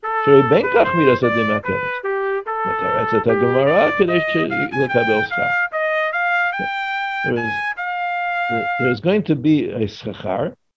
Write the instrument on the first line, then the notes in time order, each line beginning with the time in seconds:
trumpet
0.02 A4
0.62 B4
0.83 C5
1.22 D5
1.63 B4
2.03 G4
2.46 A4
3.28 G4
3.65 D5
4.07 D#5
4.49 F5
4.71 G#5
4.88 G5
5.29 F5
5.72 D#5
6.12 F5
6.52 G5
7.35 G#5
7.76 F5